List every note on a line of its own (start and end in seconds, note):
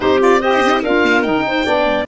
0.00 0.83 C4
0.00 0.18 D#4
0.00 0.40 G4
0.00 0.19 C5
0.18 0.39 F4
0.18 0.41 D5
0.40 0.82 G4
0.40 0.82 C5
0.40 0.82 D#5
0.82 1.22 D4
0.82 1.24 F4
0.82 1.44 A#4
0.82 1.22 F5
1.22 1.64 D#4
1.22 2.05 G5
1.47 1.65 C5
1.64 2.05 B3
1.64 2.05 D4
1.64 2.05 D5